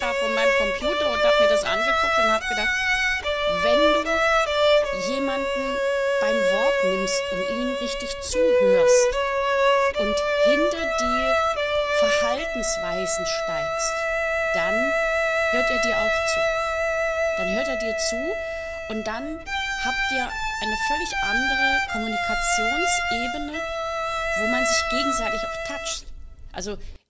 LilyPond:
\new Staff \with { instrumentName = "violin" } { \time 4/4 \tempo 4 = 74 cis''4 d''4 e''4 fis''4 | d''4 e''8 d''8 cis''2~ | cis''2~ cis''16 b'4 cis''8.~ | cis''16 d''4 e''4 d''4 e''8.~ |
e''1~ | e''1 | g''4 a''4 g''4 f''4~ | f''4 e''2. | }